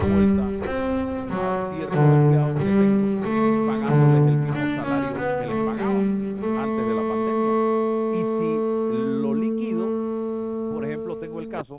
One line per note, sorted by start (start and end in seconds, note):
0.00 0.63 G3
0.66 1.30 C4
1.30 1.94 F#3
1.94 2.58 D3
2.59 3.23 G3
3.24 3.88 A3
3.88 4.52 D3
4.55 4.83 D4
4.83 5.15 C#4
5.17 5.48 B3
5.48 5.77 A3
5.77 6.42 G3
6.42 11.58 A3